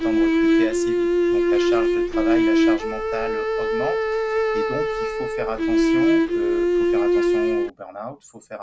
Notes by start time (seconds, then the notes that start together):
0.00 E4
0.69 F4
2.13 E4
2.78 A4
5.58 E4
6.29 F4